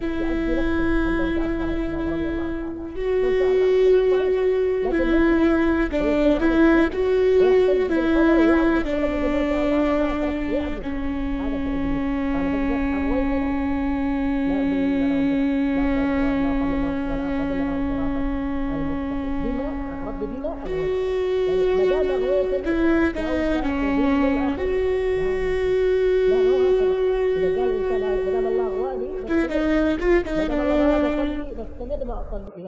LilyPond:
\new Staff \with { instrumentName = "viola" } { \time 4/4 \tempo 4 = 61 e'2. fis'4~ | fis'4 e'4 d'8 e'8 fis'4 | e'4 d'2 cis'4~ | cis'1~ |
cis'1~ | cis'4 fis'2 e'8 dis'8 | cis'4 fis'2.~ | fis'4.~ fis'16 e'16 dis'8 f'16 dis'16 d'4 | }